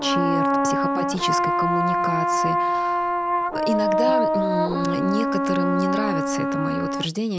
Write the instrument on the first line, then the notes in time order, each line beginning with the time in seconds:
trombone
0.00 C#4
1.18 F4
3.52 D#4
4.72 C#4